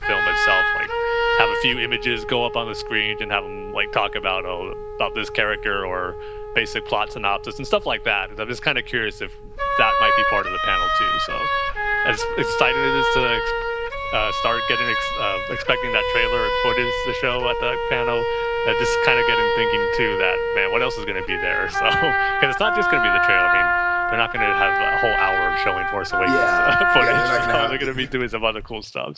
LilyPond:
\new Staff \with { instrumentName = "oboe" } { \time 4/4 \tempo 4 = 69 gis'4 ais'4 gis'2~ | gis'1~ | gis'2. cis''4 | dis''4 cis''8 gis'8 ais'2 |
cis''2 b'2 | ais'1~ | ais'8 gis'8 g'4 f'2 | g'2 f'2 | }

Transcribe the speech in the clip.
film itself. Like have a few images go up on the screen and have them like talk about oh about this character or basic plot synopsis and stuff like that. I'm just kind of curious if that might be part of the panel too. So as excited as it is to uh, start getting ex- uh, expecting that trailer and footage to show at the panel. Uh, just kind of getting thinking too that man, what else is going to be there? So because it's not just going to be the trailer. I mean, they're not going to have a whole hour of showing Force Awakens Yeah. uh, Yeah, footage. they're so have- they're going to be doing some other cool stuff.